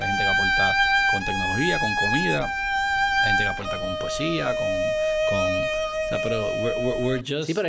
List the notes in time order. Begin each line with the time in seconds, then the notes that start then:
0.00 G5
1.20 G#5
2.41 G5
3.64 D#5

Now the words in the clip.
Hay gente que aporta con tecnología, con comida, gente que aporta con poesía, con, con o sea, pero we're, we're, just Sí, pero